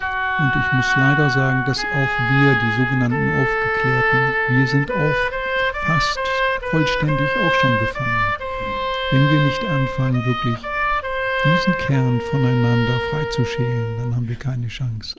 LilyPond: \new Staff \with { instrumentName = "oboe" } { \time 4/4 \tempo 4 = 136 fis'1 | gis'2. a'4~ | a'2. b'4 | c''4 d''4 c''4 b'4 |
c''2 d''4 c''4~ | c''2. dis''4 | d''4 c''2 ais'4~ | ais'1 | }